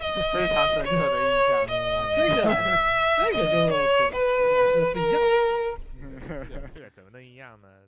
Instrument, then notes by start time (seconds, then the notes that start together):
violin
0.00 D#5
0.85 C#5
1.68 D#5
2.48 E5
3.31 D#5
3.70 C#5
4.12 B4
4.94 A#4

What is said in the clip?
非常深刻的印象。啊，嗯这个这个就对吧，还是不一样的，对。这个这个怎么能一样呢？